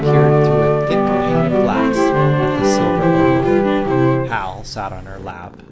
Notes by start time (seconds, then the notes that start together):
0.00 D3 A3 F#4 D5
0.85 G3 B3 G4
1.08 F#3
1.28 E3 E5
1.47 G3 F#4 D5
1.70 A3 C4 E4 C5
1.92 E4 G4
2.12 D3 D4
2.33 F#4
2.57 G3 G4 B4
2.79 F3
2.98 E3 E4 C5
3.20 C3
3.43 G3 F4 B4
3.63 D4
3.85 C3 E4 C5